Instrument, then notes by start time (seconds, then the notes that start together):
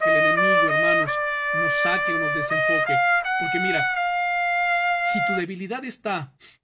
trumpet
0.00 D#5
0.36 D5
0.68 D#5
1.06 D5
2.49 D#5
2.86 F5
3.24 F#5
3.95 F5